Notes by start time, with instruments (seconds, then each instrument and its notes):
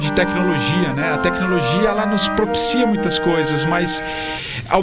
0.00 bassoon G3, clarinet D4, oboe G4, flute A#4
0.96 bassoon A3, clarinet C4, oboe F4, flute C5
1.44 clarinet A#3, bassoon A#3, flute D5
1.94 bassoon G3, oboe G4, flute D#5
2.19 clarinet D#4
2.44 bassoon A#3, oboe A#4, flute F5
2.66 clarinet D4
2.94 bassoon D#3, clarinet D#4, flute G5
3.92 bassoon D#4